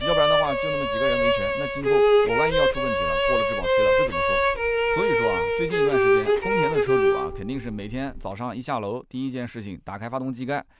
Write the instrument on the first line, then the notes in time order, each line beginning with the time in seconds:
violin
0.00 D5
0.45 C#5
1.83 G#4
2.28 A#4
2.50 C5
2.74 C#5
3.63 C5
4.11 C#5
4.55 A#4
5.70 G#4
5.91 G4
6.25 G#4
6.41 A#4
6.74 G#4
6.86 G4